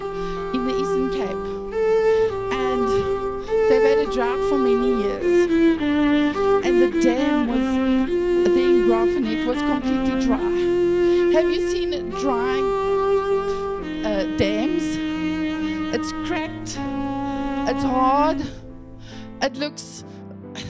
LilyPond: \new Staff \with { instrumentName = "viola" } { \time 4/4 \tempo 4 = 104 g'2. a'4 | g'2 a'4 g'4~ | g'4 f'8 e'8 d'4 g'8 f'8 | e'8 d'8 c'4 f'2 |
dis'8 d'8 c'4 f'2~ | f'4 g'2. | dis'1~ | dis'4 cis'2. | }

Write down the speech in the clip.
in the Eastern Cape and they've had a drought for many years. And the dam was there in Graaff-Reinet was completely dry. Have you seen dry uh, dams. It's cracked. It's hard. It looks